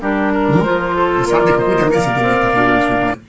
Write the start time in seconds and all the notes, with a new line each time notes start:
0.00 G3 D4 G4 A#4
0.32 A#4
0.63 F3 F4 C5
0.95 A4
1.24 A#3 A#4 D5
1.58 C5 D#5
1.88 A#4 D5 F5
2.22 C4
2.54 D4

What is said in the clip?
¿No? En Sar de Jujuy también se tiene esta figura del Suipai.